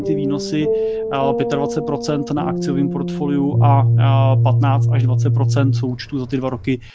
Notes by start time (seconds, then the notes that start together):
0.00 G3
0.59 A3
1.18 A#3
2.36 F3
3.51 A#2